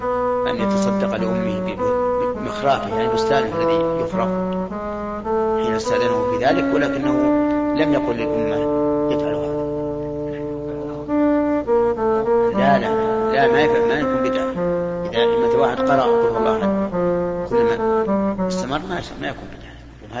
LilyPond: \new Staff \with { instrumentName = "bassoon" } { \time 4/4 \tempo 4 = 103 b4 g4 fis4 b4 | gis4 a4 e4 fis4 | gis4 a4 b4 cis'4 | d'2 d2~ |
d2. d'4 | ais8 a8 ais8 g8 a4 ais4 | c'4 f4 ais4 c'8 ais8 | a8 g8 f4 ais8 a8 g8 fis8 | }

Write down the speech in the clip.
أن يتصدق لأمه بمخرافه يعني بستانه الذي يخرف حين استأذنه في ذلك ولكنه لم يقل للأمة افعلوا هذا. لا لا لا ما يفعل ما يكون بدعة. إذا متى واحد قرأ قل هو الله أحد كلما استمر ما ما يكون بدعة.